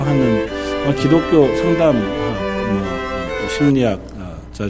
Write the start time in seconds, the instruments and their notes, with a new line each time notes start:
0.00 cello A3, viola E4, violin A4 C5
0.46 cello B3, viola D4, violin G4 D5
0.93 viola C4, cello C4, violin E5
1.16 viola D4
1.41 cello A3, viola E4, violin A4 C5
1.88 cello B3, viola D4, violin G4 D5
2.13 violin A4
2.34 cello G3, viola G4, violin B4
2.80 cello C4, violin C5 E5
3.26 cello B3, viola A4, violin F#5
3.52 cello A3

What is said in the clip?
하는 아마 기독교 상담학 뭐또 어, 심리학자